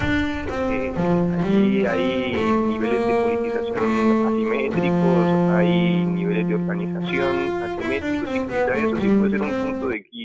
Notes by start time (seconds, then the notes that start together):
0.00 D4
0.49 C4
0.96 F3
1.42 G3
1.86 C4
2.36 A3
2.82 A#3
3.78 A3
4.74 F3
7.07 F4
7.80 E4
8.01 D4
8.25 C4
8.49 B3
8.73 A3
8.98 G3
9.44 C4